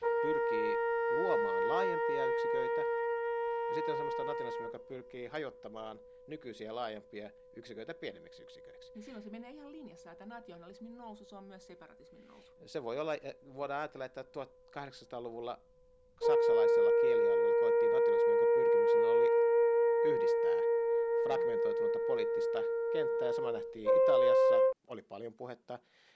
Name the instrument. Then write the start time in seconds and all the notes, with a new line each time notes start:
horn
0.02 A#4
4.74 B4
16.21 A#4
23.84 C5